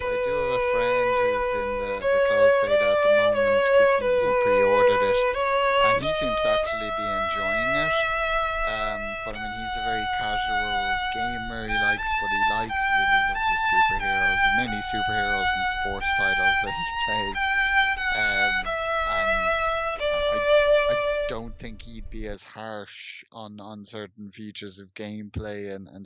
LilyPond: \new Staff \with { instrumentName = "violin" } { \time 4/4 \tempo 4 = 90 b'2. cis''4 | d''4 cis''4 b'2 | cis''4 dis''4 e''2~ | e''2 fis''2~ |
fis''4. g''8 a''4 g''4 | a''4 g''4 fis''2 | g''4 ais''4 g''4 fis''4 | e''2 d''2 | }